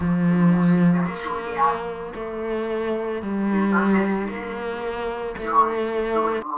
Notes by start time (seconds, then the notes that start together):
0.00 F3
1.06 A#3
2.14 A3
3.21 G3
4.28 A#3
5.37 A3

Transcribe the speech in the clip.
de música de Juilliard. Entonces, eh, eh, yo estuve como